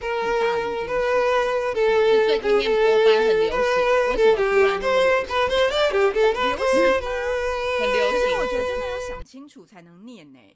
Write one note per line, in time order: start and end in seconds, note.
0.01 0.87 A#4
0.87 1.74 B4
1.74 2.40 A4
2.42 2.64 G#4
2.64 3.50 A4
3.50 4.16 B4
4.16 4.37 A4
4.37 4.80 G4
4.81 5.25 C5
5.29 5.49 B4
5.49 5.70 C5
5.70 5.91 D5
5.91 6.13 G4
6.14 6.34 A4
6.34 6.56 B4
6.58 7.01 C5
7.01 9.20 B4